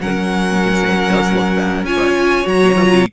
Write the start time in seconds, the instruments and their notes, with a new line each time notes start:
0.00 cello F#3, viola C#4, violin A#4 F#5
1.83 cello C#4, viola F4, violin C#5 G#5
2.43 cello F#3, viola F#4, violin A#5
2.77 viola F4